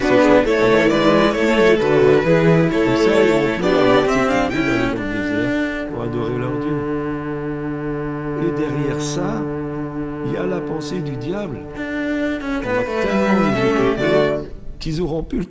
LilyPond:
<<
  \new Staff \with { instrumentName = "violin" } { \time 4/4 \tempo 4 = 133 b'4 cis''4 d''4 cis''4 | b'2 cis''2 | d''4 e''8 f''8 g''4 fis''4~ | fis''1~ |
fis''1~ | fis''1~ | fis''1~ | fis''4 e''2 d''4 | }
  \new Staff \with { instrumentName = "violin" } { \time 4/4 fis'8 gis'8 a'4 b'4 a'4~ | a'4 gis'4 a'2 | g'2 a'2~ | a'1~ |
a'1~ | a'1~ | a'1 | b'2 a'8 g'8 fis'4 | }
  \new Staff \with { instrumentName = "viola" } { \time 4/4 d'4 e'2. | fis'4 e'2. | d'4 c'8 d'8 e'4 d'4~ | d'1~ |
d'1~ | d'1~ | d'1~ | d'2 cis'4 a4 | }
  \new Staff \with { instrumentName = "cello" } { \time 4/4 b4 a4 gis4 a4 | d4 e4 a2 | b4 c'4 cis'4 d'4~ | d'4 d2.~ |
d1~ | d1~ | d2 d'4. cis'8 | b8 a8 g4 a4 d4 | }
>>